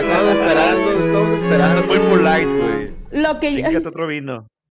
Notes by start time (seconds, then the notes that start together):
0.00 G#3 E4 B4 E5
0.23 D5
0.47 A3 C#5
0.70 A4
0.93 E3 G#4 B4
1.39 F3 C#4 C#5
1.87 F#3 A4
2.10 F#4
2.37 C#3 G#4
2.58 F4